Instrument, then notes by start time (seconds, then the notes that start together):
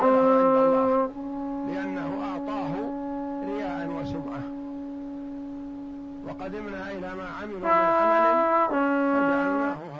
trombone
0.00 C4
1.08 C#4
7.63 E4
8.70 C#4